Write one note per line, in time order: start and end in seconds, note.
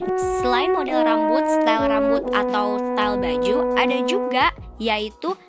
0.00 0.88 F#4
0.88 1.76 D#4
1.76 2.21 C#4
2.24 4.46 B3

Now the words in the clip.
Selain model rambut, style rambut atau style baju, ada juga yaitu